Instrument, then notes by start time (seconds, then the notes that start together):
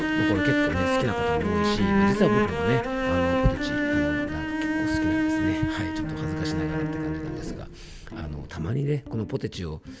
cello
0.00 D#4
0.36 D4
0.73 C4
1.05 A#3
1.42 G#3
1.79 G3
2.15 G#3
2.48 A#3
2.84 C4
3.56 D4
4.28 D#4
6.03 D#3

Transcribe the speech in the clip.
まあ、これ結構ね、好きな方も多いし、まあ、実は僕もね、あの、ポテチ、あの、なんか結構好きなんですね。はい、ちょっと恥ずかしながらって感じなんですが、あの、たまにね、このポテチを